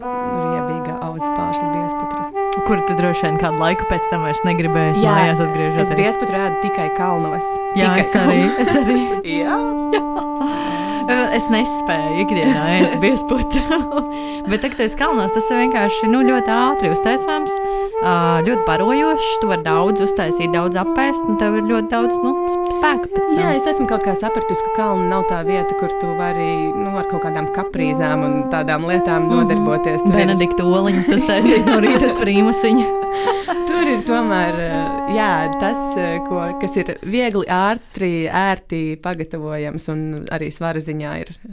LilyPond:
\new Staff \with { instrumentName = "saxophone" } { \time 4/4 \tempo 4 = 52 b4 d'4 g'4 a'4 | g'1 | d'1~ | d'4 a'4 g'4. a'16 ais'16 |
a'4 g'8 f'8 e'4 f'4 | g'4 a'4 g'2 | c'4 f'2 dis'8 f'8 | g'4 f'8 dis'8 cis'2 | }